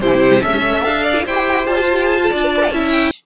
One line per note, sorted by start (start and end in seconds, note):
0.00 0.42 C3
0.00 0.40 E4
0.00 0.43 G4
0.00 0.41 C5
0.40 0.82 C#4
0.40 1.24 A4
0.40 0.83 E5
0.40 1.03 E5
0.82 1.24 D4
0.82 1.26 F5
1.03 1.24 D5
1.25 1.67 E4
1.25 1.66 G4
1.25 2.30 C5
1.25 1.66 G5
1.66 2.71 F4
1.66 2.30 F4
1.66 2.91 A5
2.30 2.70 D4
2.30 2.72 D5
2.70 3.11 C#4
2.70 3.11 E4
2.70 3.11 E5
2.91 3.11 G5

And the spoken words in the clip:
Latifi não fica pra 2023.